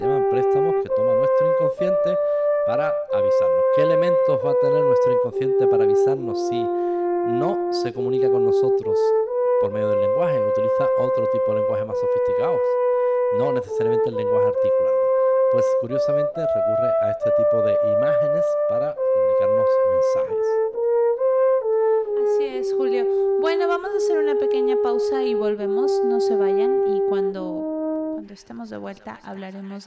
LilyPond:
\new Staff \with { instrumentName = "horn" } { \time 4/4 \tempo 4 = 68 g'4 c''4 d''4. c''8~ | c''4 b'4 g'4 f'4~ | f'4 g'4 a'8 b'8 c''4~ | c''4. b'2 a'8 |
b'8 c''4. d''8 e''4 d''8~ | d''4. c''4. a'8 ais'8 | c''8 a'8 gis'8 g'4. gis'4~ | gis'4 g'2 dis'4 | }